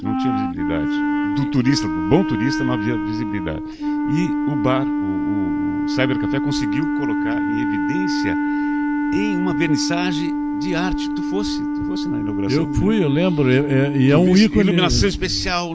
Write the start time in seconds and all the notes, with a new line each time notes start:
0.00 C4
0.53 D4
1.60 D#4
3.78 D4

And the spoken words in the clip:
Não tinha visibilidade. Do turista, do bom turista, não havia visibilidade. E o bar, o, o, o Cybercafé, conseguiu colocar em evidência em uma vernissagem de arte. Tu fosse, tu fosse na inauguração. Eu fui, eu lembro, é- é- e é Tu um viste ícone. Iluminação especial,